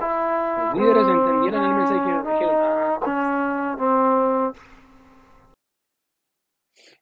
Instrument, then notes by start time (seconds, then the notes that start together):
trombone
0.00 E4
0.77 C4
1.51 C#4
2.24 D#4
3.05 C#4
3.77 C4